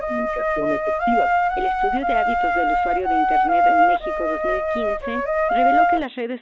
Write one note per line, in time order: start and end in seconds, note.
0.00 0.99 D#5
0.99 1.48 F5
1.48 1.98 F#5
2.01 3.01 F5
3.02 3.48 F#5
3.48 3.98 F5
4.00 5.00 D#5
5.01 5.25 C#5
5.25 5.49 D#5
5.49 5.99 F5